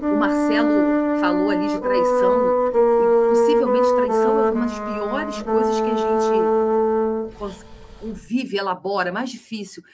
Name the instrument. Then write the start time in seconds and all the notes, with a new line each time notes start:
bassoon
0.00 D4
1.81 B3
2.72 A#3
3.63 B3
4.07 A3
4.53 G#3
5.45 A3